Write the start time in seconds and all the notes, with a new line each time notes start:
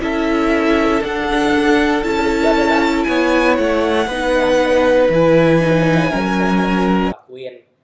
0.00 C#4 E4 A4 E5
1.01 D4 F#5
2.02 C#4 E4 A5
3.03 B3 C#5 G#5
3.58 A3 F#5
4.07 B3 D#4 B4
5.09 E3 E4 G#5
5.60 D#4
6.11 F#3 C#4 A#4